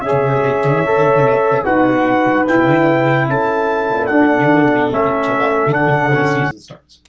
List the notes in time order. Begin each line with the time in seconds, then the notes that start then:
0.00 C#4 G#4 E5
0.06 C#5
0.85 A4
1.64 D#4 F#4 B4 F#5
2.47 E4 G5
3.28 C#4 A4 A5
4.06 D4 F#5
4.91 A3 C#4 E5
5.70 D3 D4 F#5
6.13 C#4